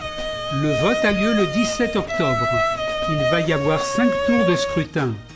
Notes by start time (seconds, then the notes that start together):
0.00 D#5
2.08 E5
2.76 D#5
3.48 C#5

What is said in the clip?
Le vote a lieu le 17 octobre. il va y avoir cinq tours de scrutin.